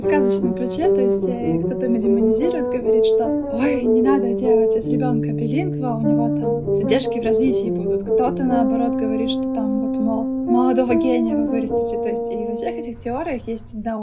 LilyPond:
\new Staff \with { instrumentName = "tuba" } { \time 4/4 \tempo 4 = 149 g4 fis4 g4 fis8 e8 | fis4 g8 a8 b4 a4 | d'8 cis'8 b8 a8 g4 a4 | d2. d'4 |
ais8 g8 c'8 ais8 a8 g8 f8 g8 | a8 f8 c'2.~ | c'2 f'4 e'4 | d'8 c'8 ais2. | }